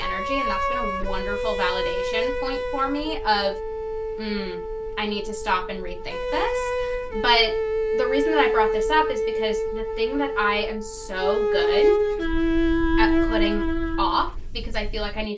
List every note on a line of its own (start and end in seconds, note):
0.00 1.02 C#5
1.04 3.05 B4
3.05 6.10 A4
6.10 7.10 B4
7.10 11.17 A4
11.18 12.18 G#4
12.18 14.22 E4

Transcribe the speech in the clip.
energy and that's been a wonderful validation point for me of mm, I need to stop and rethink this. But the reason that I brought this up is because the thing that I am so good at putting off because I feel like I need